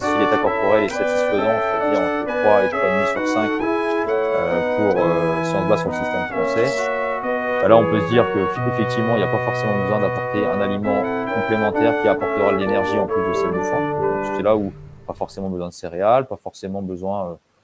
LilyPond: <<
  \new Staff \with { instrumentName = "trumpet" } { \time 4/4 \tempo 4 = 133 d''4 e''4 g''2 | fis''4 gis''4 e''4 fis''4 | gis''4 fis''2 gis''4~ | gis''4 fis''4 e''2 |
dis''4 cis''2 dis''4~ | dis''1 | e''8 fis''8 g''4 fis''4 e''4 | d''4 cis''4 d''4 b'4 | }
  \new Staff \with { instrumentName = "horn" } { \time 4/4 a'2 d''4 e''4 | d''2 cis''4 b'8 a'8 | gis'4 cis''4 b'2~ | b'2 cis''2 |
b'2 ais'4 b'4~ | b'1 | a'4 ais'8 a'2 g'8 | f'8 g'8 a'2~ a'8 g'8 | }
  \new Staff \with { instrumentName = "trombone" } { \time 4/4 fis'4 e'4 b'4 a'4~ | a'4 b'4 gis'4 fis'4 | e'2 dis'4 e'4~ | e'4 dis'4 cis'4 fis'4~ |
fis'4 gis'4 fis'2~ | fis'1 | e'2 d'4 cis'4 | d'4 e'4 d'2 | }
  \new Staff \with { instrumentName = "tuba" } { \time 4/4 d'4 cis'4 b4 cis'4 | d'4 b4 cis'4 dis'4 | e'4 a4 b4 e4~ | e4 b4 ais2 |
b4 e4 fis4 b,4~ | b,2. b4 | c'4 cis'4 d'4 a4 | ais4 a8 g8 fis8 d8 g4 | }
>>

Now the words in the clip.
Si l'état corporel est satisfaisant, c'est-à-dire entre 3 et 3,5 sur 5, euh, pour, euh, si on se base sur le système français, bah là, on peut se dire qu'effectivement, il n'y a pas forcément besoin d'apporter un aliment complémentaire qui apportera de l'énergie en plus de celle du foin. Donc, c'est là où pas forcément besoin de céréales, pas forcément besoin